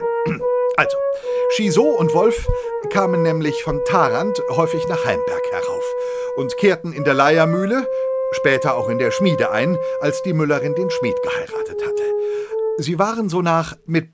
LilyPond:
\new Staff \with { instrumentName = "horn" } { \time 4/4 \tempo 4 = 149 ais'4 b'4 cis''4 b'4 | ais'2 b'8 ais'8 gis'16 b'8.~ | b'8 ais'8 b'2.~ | b'1~ |
b'4~ b'16 cis''4 d''4 c''8.~ | c''1~ | c''2 b'2~ | b'8 a'8 gis'2 a'4 | }